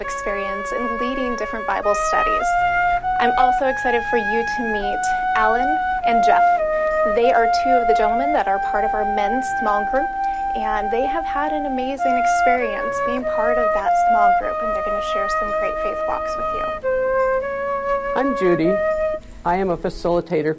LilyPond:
\new Staff \with { instrumentName = "flute" } { \time 4/4 \tempo 4 = 100 cis''2. dis''4 | f''4 fis''4 gis''2 | fis''2 f''4 dis''4 | f''2 g''2~ |
g''1 | f''4 cis''4 dis''4 f''4 | dis''1 | c''4 cis''2 dis''4 | }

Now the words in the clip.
experience in leading different Bible studies. I'm also excited for you to meet Alan and Jeff. They are two of the gentlemen that are part of our men's small group, and they have had an amazing experience being part of that small group, and they're going to share some great faith walks with you. I'm Judy. I am a facilitator